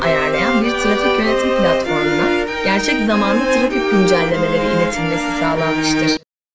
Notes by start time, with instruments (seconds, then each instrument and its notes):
0.00 cello C4, viola G4, violin C5 E5
0.32 violin F5
0.62 cello B3, violin D5 G5
1.24 cello C4, violin C5 D#5
1.84 cello D4, viola F4, violin A#4 F5
2.46 cello D#4, viola D#4, violin G5
3.09 cello C4, violin C5 G#5
3.69 cello A#3, violin G4 G5
4.30 cello G#3, violin C5 F5
4.92 cello A#3, viola D4, violin A#4
5.56 cello D#3, viola D#4, violin G5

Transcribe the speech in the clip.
ayarlayan bir trafik yönetim platformuna gerçek zamanlı trafik güncellemeleri iletilmesi sağlanmıştır.